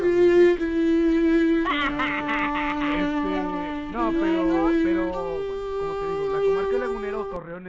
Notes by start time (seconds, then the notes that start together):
0.00 F4
0.58 E4
1.69 D4
3.97 E4
5.13 G4